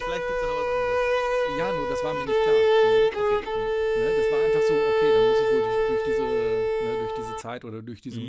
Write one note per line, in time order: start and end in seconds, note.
0.00 2.26 B4
2.26 3.11 A4
3.14 3.42 G#4
3.45 7.41 A4